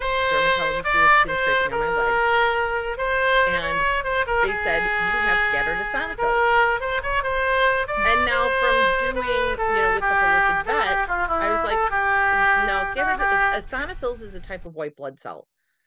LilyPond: \new Staff \with { instrumentName = "oboe" } { \time 4/4 \tempo 4 = 141 c''2 d''4 c''4 | ais'2. c''4~ | c''8 cis''4 c''8 ais'8 gis'4.~ | gis'2~ gis'8 ais'4. |
c''8 cis''8 c''4. d''4 c''8~ | c''4. b'4 a'4 g'8~ | g'4 a'8 g'8 f'8 e'4 a'8 | g'2~ g'8 fis'8 g'4 | }